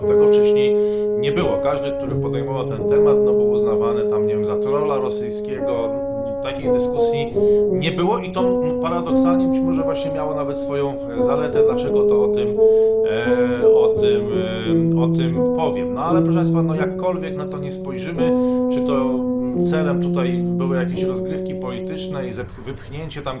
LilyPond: \new Staff \with { instrumentName = "tuba" } { \time 4/4 \tempo 4 = 86 gis2 cis'4 cis4 | gis1 | cis'4. b8 ais8 gis8 fis4 | b4 c'4 cis'2 |
b8 a16 b16 gis4 a4 b8 a8 | gis8 fis8 e4 b4 e4 | fis2 b2 | f2 fis2 | }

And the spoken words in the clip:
Tego wcześniej nie było. Każdy, który podejmował ten temat, no był uznawany tam, nie wiem, za trolla rosyjskiego. Takiej dyskusji nie było i to paradoksalnie być może właśnie miało nawet swoją zaletę, dlaczego to o tym o tym, e, o tym powiem. No ale proszę Państwa, no jakkolwiek na to nie spojrzymy, czy to mm, celem tutaj były jakieś rozgrywki polityczne i wypchnięcie tam